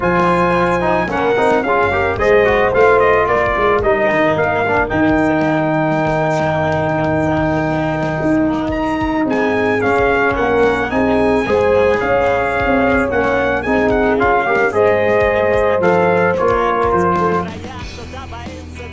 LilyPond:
<<
  \new Staff \with { instrumentName = "trumpet" } { \time 4/4 \tempo 4 = 110 gis''2 fis''4 f''4 | dis''4 f''8 dis''8 d''4 dis''4 | f''4 g''2.~ | g''1 |
ais''4 gis''4 f''4 fis''4 | gis''2 f''2 | fis''4 gis''8 fis''8 f''4 dis''4~ | dis''4 f''4 cis''4 c''4 | }
  \new Staff \with { instrumentName = "horn" } { \time 4/4 c''2 ais'4 gis'8 ais'8 | c''2 ais'2~ | ais'1~ | ais'1~ |
ais'4 gis'2 ais'4 | gis'4 c''4 cis''2~ | cis''4 gis'4. ais'8 c''4~ | c''2~ c''8 ais'4 a'8 | }
  \new Staff \with { instrumentName = "trombone" } { \time 4/4 f'4. dis'8 cis'8 dis'8 f'8 g'8 | gis'8 fis'8 f'2 dis'4~ | dis'8 d'8 dis'2.~ | dis'1~ |
dis'2 cis'2 | dis'4 gis'2. | cis'4 dis'4 f'8 g'8 gis'4~ | gis'4 a'4 f'2 | }
  \new Staff \with { instrumentName = "tuba" } { \time 4/4 f2 ais8 c'8 cis'4 | gis4 a4 ais8 gis8 g8 dis8 | ais4 dis2.~ | dis2. dis'4~ |
dis'4 c'4 cis'4 ais4 | c'4 gis4 cis'4~ cis'16 c'8. | ais4 c'4 cis'4 gis4~ | gis4 f4 ais4 f4 | }
>>